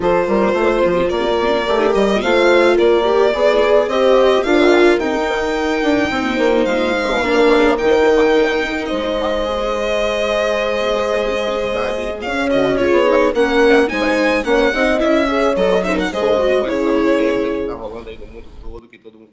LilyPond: <<
  \new Staff \with { instrumentName = "violin" } { \time 4/4 \tempo 4 = 108 c''2 d''4. dis''8 | f''4 d''2 dis''4 | f''4 g''2. | f''2 g''2 |
dis''1~ | dis''2 f''8 dis''8 cis''4 | fis''4 gis''4 fis''4 e''4 | dis''8 e''16 fis''16 dis''4 cis''2 | }
  \new Staff \with { instrumentName = "horn" } { \time 4/4 a'8 ais'8 c''4 ais'2 | c''4 ais'4 d''4 c''4 | ais'2. c''4~ | c''4 ais'2. |
c''1~ | c''2 cis''4 gis'4 | ais'4 c''4 cis''8 dis''4 cis''8~ | cis''8 c''16 ais'16 c''4 gis'2 | }
  \new Staff \with { instrumentName = "viola" } { \time 4/4 f'2. g'4 | f'4. g'8 gis'4 g'4 | f'4 dis'2.~ | dis'4 d'4 dis'2~ |
dis'4 gis'2.~ | gis'2~ gis'8 fis'8 f'8 dis'8 | cis'4 dis'4 cis'8 dis'8 e'8 gis'8 | a'8 dis'8 gis'8 fis'8 e'2 | }
  \new Staff \with { instrumentName = "bassoon" } { \time 4/4 f8 g8 a8 f8 ais4 a8 g8 | a4 ais4 b4 c'4 | d'4 dis'4. d'8 c'8 ais8 | gis4 ais4 dis2 |
gis1~ | gis2 cis'4~ cis'16 b8. | ais4 gis4 ais8 c'8 cis'4 | fis4 gis4 cis2 | }
>>